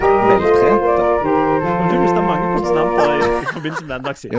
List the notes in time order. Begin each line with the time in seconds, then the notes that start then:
0.00 G3 G4 A#4 D#5
0.38 A3 F4 C5
0.81 A#3 D5
0.99 A#4
1.21 D#3 G4 C5
1.59 F3 F4 A4
2.62 A#3 A#4 D5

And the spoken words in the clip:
veltrente. Du mista mange konsonanter i, i forbindelse med den vaksinen.